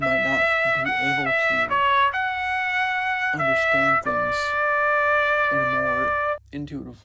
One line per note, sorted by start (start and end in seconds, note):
0.01 0.85 E5
0.85 1.25 F#5
1.25 1.68 E5
1.69 2.12 C#5
2.12 3.38 F#5
3.38 4.02 E5
4.05 6.38 D5